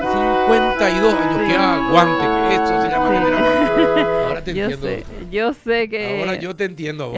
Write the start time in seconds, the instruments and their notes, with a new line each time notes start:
0.00 bassoon D#4, clarinet F#4, oboe B4, flute F#5
0.74 bassoon E4, clarinet E4, flute G#5
1.08 bassoon D#4
1.47 bassoon C#4, oboe C#5
1.85 bassoon B3
2.17 bassoon A3, flute F#5
2.91 bassoon B3, clarinet D#4, oboe B4
3.29 flute E5
3.62 bassoon E3, clarinet G#4